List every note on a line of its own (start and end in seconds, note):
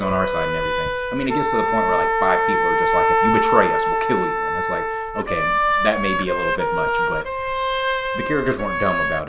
0.00 1.29 B4
1.29 5.24 A4
5.26 5.91 D5
5.91 6.24 C#5
6.26 6.58 C5
6.58 7.24 A#4
7.24 8.56 C5
8.57 9.22 C#5